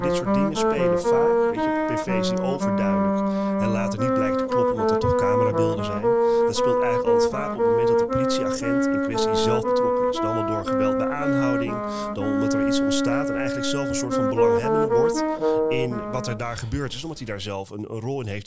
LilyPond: \new Staff \with { instrumentName = "bassoon" } { \time 4/4 \tempo 4 = 117 f8 g8 a8 f8 ais4 dis'4 | fis4 g2~ g8. c'16~ | c'8. b8 a8 b4 e8 gis8 ais16~ | ais8. b4 ais8 gis8 ais4 c'16~ |
c'8. cis'4 a4 b4 e'16~ | e'8. c'4 cis'4 gis4 cis'16~ | cis'2.~ cis'8 c'8 | ais8 a8 ais8 dis'8 dis4 gis4 | }